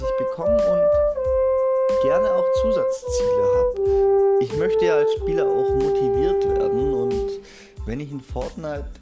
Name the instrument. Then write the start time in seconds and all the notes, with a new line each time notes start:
horn
0.00 C5
0.41 D5
1.15 C5
3.02 B4
3.74 G4
4.49 A4
5.20 G4